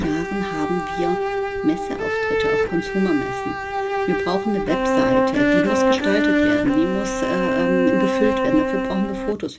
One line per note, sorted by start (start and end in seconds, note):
0.02 1.99 G4
1.99 2.65 A4
2.66 4.66 G4
4.68 5.35 C4
5.35 5.65 D4
5.65 5.98 C4
6.00 6.67 D4
6.68 9.32 C4